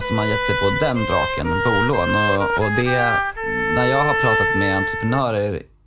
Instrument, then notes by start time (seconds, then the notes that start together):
oboe
0.00 B4
0.94 C5
1.44 A#4
1.92 C5
2.39 A#4
2.60 G#4
2.84 G4
3.35 A4